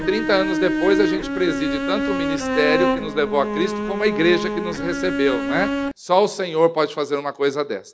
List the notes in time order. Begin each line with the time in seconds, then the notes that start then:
0.00 D#4
1.21 C#4
2.39 C4
2.98 G#3
4.76 C#4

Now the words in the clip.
30 anos depois a gente preside tanto o ministério que nos levou a Cristo como a igreja que nos recebeu, não é? Só o Senhor pode fazer uma coisa dessa.